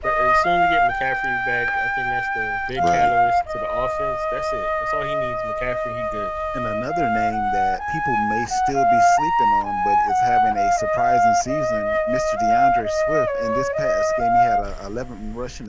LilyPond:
\new Staff \with { instrumentName = "flute" } { \time 4/4 \tempo 4 = 131 dis''4 f''4 g''2~ | g''2 f''4. dis''8~ | dis''1~ | dis''2. f''4 |
fis''4 gis''4. fis''8 f''4 | ais''4 gis''4 fis''4 f''8 dis''8 | f''4 dis''2 f''4 | dis''4 cis''4 dis''4 f''4 | }